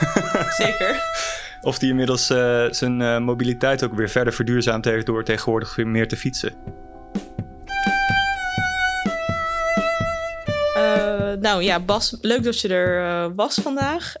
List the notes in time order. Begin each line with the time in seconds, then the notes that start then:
0.00 E5
1.38 F#5
7.68 G5
8.36 F#5
9.06 E5
10.46 D5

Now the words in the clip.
Zeker. of hij inmiddels zijn mobiliteit ook weer verder verduurzaamd heeft door tegenwoordig weer meer te fietsen. Nou ja, Bas, leuk dat je er was vandaag.